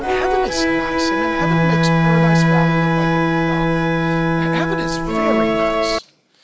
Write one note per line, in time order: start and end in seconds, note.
0.00 0.47 D#4
0.00 0.48 F#4
0.00 5.09 B4
0.00 0.46 F#5
0.47 1.40 E4
0.47 5.99 E4
0.47 5.08 G#5
1.40 5.07 E3
5.07 5.99 A3
5.07 5.99 C#5
5.07 5.99 E5